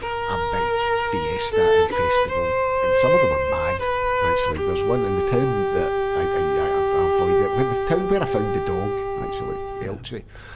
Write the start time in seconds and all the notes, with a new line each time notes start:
0.01 A#4
1.51 A4
1.91 B4
2.28 C5
3.79 B4
4.56 G4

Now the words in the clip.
a big fiesta and festival, and some of them are mad. Actually, there's one in the town that I, I, I, avoid it. When the town where I found the dog, actually, Elche,